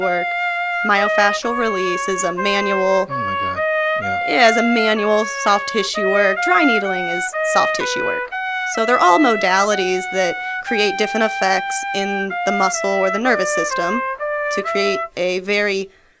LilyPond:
\new Staff \with { instrumentName = "trumpet" } { \time 4/4 \tempo 4 = 127 f''2 dis''4 cis''4~ | cis''4 c''4. cis''4 dis''8~ | dis''8 f''2 cis''4.~ | cis''8 dis''4 f''4 fis''4 dis''8~ |
dis''8 b'4 fis''4 e''4.~ | e''8 fis''2 g''4.~ | g''2 f''4 e''4 | d''4 c''4 d''4 e''4 | }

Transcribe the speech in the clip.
work, myofascial release is a manual Oh my God. Yeah. yeah, as a manual soft tissue work. Dry needling is soft tissue work. So they're all modalities that create different effects in the muscle or the nervous system to create a very